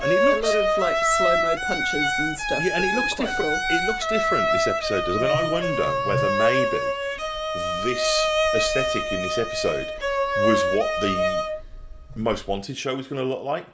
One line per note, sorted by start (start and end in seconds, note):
0.00 0.40 C#5
0.43 0.80 D#5
0.80 1.56 E5
1.56 2.36 F#5
2.38 3.18 G#5
3.24 4.01 F#5
4.01 4.80 E5
4.80 5.60 D#5
5.60 7.18 C#5
7.18 9.98 D#5
10.00 10.80 C#5
10.80 11.60 D#5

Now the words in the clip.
And it looks A lot of like slow mo punches and stuff. yeah, and it looks different. cool. It looks different. This episode does. I mean, I wonder whether maybe this aesthetic in this episode was what the most wanted show was going to look like.